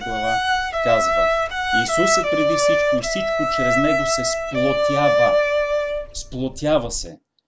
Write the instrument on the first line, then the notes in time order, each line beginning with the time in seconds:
violin
0.00 F#5
0.72 E5
1.51 F#5
1.88 E5
2.23 D5
3.02 E5
4.54 D5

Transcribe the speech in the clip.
глава, казва Исус е преди всичко и всичко чрез Него се сплотява. Сплотява се.